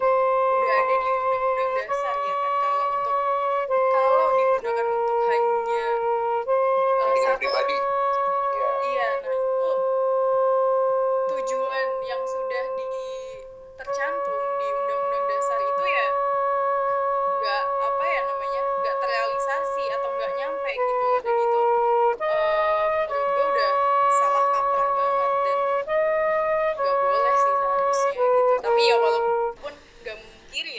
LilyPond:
\new Staff \with { instrumentName = "saxophone" } { \time 4/4 \tempo 4 = 65 c''2 cis''2 | c''4 ais'2 c''4 | cis''2 c''2~ | c''2. cis''4~ |
cis''1~ | cis''2~ cis''8 b'8 ais'4 | dis''4 cis''2. | dis''4 cis''4. b'8 ais'4 | }